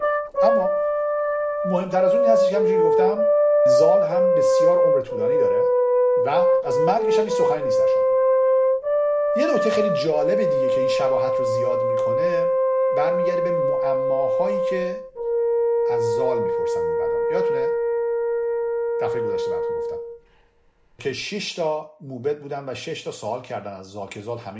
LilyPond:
\new Staff \with { instrumentName = "horn" } { \time 4/4 \tempo 4 = 95 d''8 cis''8 d''2 cis''4 | a'4 d''4. c''4. | b'2 c''8 b'8 a'8 b'8 | c''2 d''2 |
c''1~ | c''1 | ais'1~ | ais'1 | }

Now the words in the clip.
اما مهمتر از اون این هستش که همونجوری گفتم زال هم بسیار عمر طولانی داره و از مرگش هم این سخنی نیست در شما یه نکته خیلی جالب دیگه که این شباهت رو زیاد می‌کنه برمیگرده به معماهایی که از زال می‌پرسن موبدان یادتونه؟ دفعه گذشته براتون گفتم. که 6 تا موبد بودن و 6 تا سوال کردن از زال که زال همه